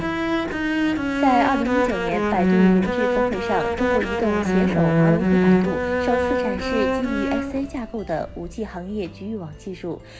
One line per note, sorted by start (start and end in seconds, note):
0.00 0.47 E4
0.51 0.96 D#4
0.96 1.66 C#4
1.66 1.89 B3
1.90 2.12 A#3
2.12 2.35 G#3
2.35 2.82 F#3
2.85 3.32 B3
3.33 3.77 A#3
3.77 4.01 B3
4.03 4.22 A#3
4.22 4.45 G#3
4.45 4.69 F#3
4.74 5.20 E3
5.20 5.64 F#3
5.64 6.58 B3
6.59 7.04 C4
7.04 7.50 C#4